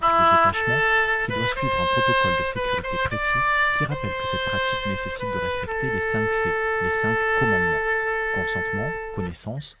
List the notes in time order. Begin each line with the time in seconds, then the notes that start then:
0.01 E4
0.52 A4
1.29 B4
1.55 C5
2.55 B4
2.83 C5
3.10 D5
3.90 C5
5.19 B4
5.67 A4